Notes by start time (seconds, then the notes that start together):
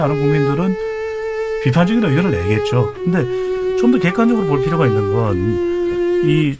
0.00 G#4
0.57 A4
1.77 G#4
2.96 F#4
4.07 G4
5.27 F4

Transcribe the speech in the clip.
않은 국민들은 비판적인 의견을 내겠죠. 근데 좀더 객관적으로 볼 필요가 있는 건이